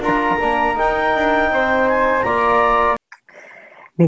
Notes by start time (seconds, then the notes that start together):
0.00 D4 F4 A#4 A#5
0.39 A#3 D4
0.75 D#4 G5
1.15 D4
1.49 C4 C5
1.88 G#5
2.22 A#3 F4 D5 A#5